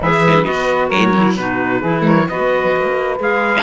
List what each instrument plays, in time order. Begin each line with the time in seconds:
0.00 cello E3, clarinet G#4, saxophone B4, trumpet E5
0.44 cello B3, clarinet F#4, trumpet D#5
0.88 cello F#3, saxophone A#4, trumpet C#5
1.14 clarinet E4
1.36 cello B2, clarinet D#4, saxophone F#4, trumpet B4
1.79 cello E3, clarinet E4, saxophone G#4
2.04 saxophone A#4, trumpet C#5
2.28 cello B3, clarinet F#4, saxophone B4, trumpet D#5
2.75 cello A#3
3.18 cello G#3, clarinet G#4, trumpet F5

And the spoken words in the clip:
auffällig ähnlich. Mhm. mhm. Wir